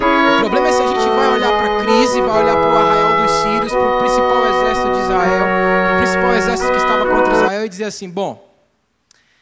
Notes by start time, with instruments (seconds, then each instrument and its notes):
0.00 bassoon C#4, saxophone E4, trumpet G#4, oboe C#5
0.24 trumpet A#4
0.45 bassoon B3, saxophone F#4, trumpet B4, oboe D#5
0.94 bassoon A3
1.38 bassoon G#3, saxophone G#4
1.84 bassoon B3, saxophone A4
2.08 saxophone F#4
2.30 bassoon E3, saxophone G#4, oboe E5
3.66 bassoon B3, saxophone F#4, oboe D#5
4.71 bassoon B2
5.17 bassoon F#3, trumpet A#4, oboe C#5
6.59 bassoon B3, trumpet B4, oboe D#5
7.03 saxophone D#4, trumpet F#4, oboe B4
7.29 bassoon A3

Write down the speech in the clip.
O problema é se a gente vai olhar para a crise, vai olhar para o arraial dos sírios, para o principal exército de Israel, para o principal exército que estava contra Israel e dizer assim: bom,